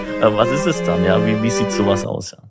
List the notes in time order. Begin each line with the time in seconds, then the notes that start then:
0.00 G#3 D#4 C5
0.07 C5
0.40 G3 F4
0.55 G4
0.71 F3 G#4 D5
1.37 G3 G4 B4
1.70 F4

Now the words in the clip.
was ist es dann? Ja, wie, wie sieht sowas aus?